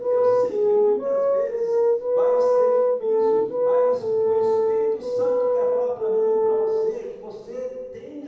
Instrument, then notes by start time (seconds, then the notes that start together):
horn
0.00 B4
0.49 G#4
0.98 C#5
1.50 A#4
2.00 B4
3.00 A4
3.50 B4
3.99 A4
5.01 B4
5.98 A4